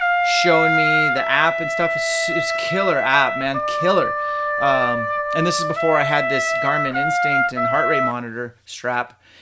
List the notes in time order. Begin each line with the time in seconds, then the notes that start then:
0.00 F5
1.15 E5
3.52 D5
5.75 E5
6.93 F5
7.55 E5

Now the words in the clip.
showing me the app and stuff. It's, it's killer app, man, killer. Um, and this is before I had this Garmin Instinct and heart rate monitor strap,